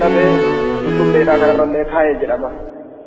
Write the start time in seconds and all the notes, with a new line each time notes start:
0.00 F#3 C#4 F#4 A4
0.21 E3
0.41 D3 B3
0.63 B2
0.84 E3 E4 G#4
1.26 A2 C#4 A4